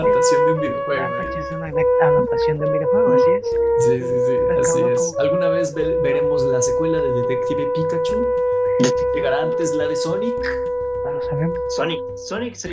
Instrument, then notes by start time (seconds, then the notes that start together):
horn
0.01 B4
0.56 C#5
1.71 B4
2.26 A#4
2.58 C#5
2.83 B4
3.42 A#4
4.00 B4
5.12 C#5
5.72 B4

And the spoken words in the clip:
adaptación de un videojuego. Rampage ¿eh? es una adaptación de un videojuego, así es. Sí, sí, sí, así es. ¿Alguna vez veremos la secuela de Detective Pikachu? ¿Llegará antes la de Sonic? No lo sabemos. Sonic, Sonic se